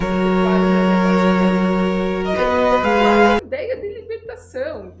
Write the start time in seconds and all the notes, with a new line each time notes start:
0.00 F#3 F#4 A#4 C#5
2.25 D#5
2.35 B3 B4
2.82 G#3 G#4 F5